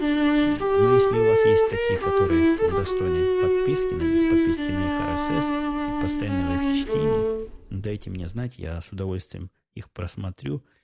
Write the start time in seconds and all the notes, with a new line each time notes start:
0.00 D4
0.60 G4
1.13 A4
1.70 A#4
2.01 G4
2.29 E4
2.58 A4
2.71 G4
2.85 F#4
3.99 E4
4.57 D4
6.27 C#4
6.88 A3